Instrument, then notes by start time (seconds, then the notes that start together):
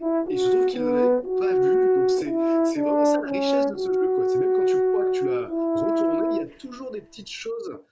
horn
0.00 E4
0.26 F#4
0.73 B3
1.23 F#4
2.25 E4
2.75 D4
3.23 C#4
3.73 F#4
5.47 E4